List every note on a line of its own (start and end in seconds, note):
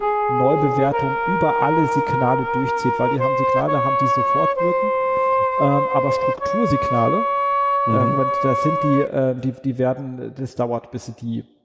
0.00 0.90 G#4
0.90 3.17 A#4
3.17 3.63 C5
3.65 4.55 C#5
4.55 6.36 C5
6.38 9.07 C#5